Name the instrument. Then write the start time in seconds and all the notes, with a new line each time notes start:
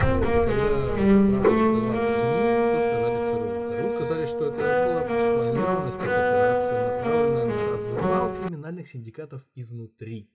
double bass
0.00 C4
0.24 A#3
0.48 G#3
0.96 G3
1.47 A3
1.93 A#3
4.59 B3
5.07 A#3
5.56 F#3
6.06 B3
7.02 A#3
7.48 G#3
8.01 F#3